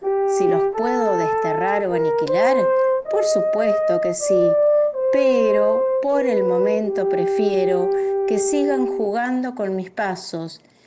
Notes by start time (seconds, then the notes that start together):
0.02 G4
0.73 A4
1.90 A#4
2.26 C5
3.05 D#5
4.19 D5
4.93 C5
6.10 B4
6.83 G4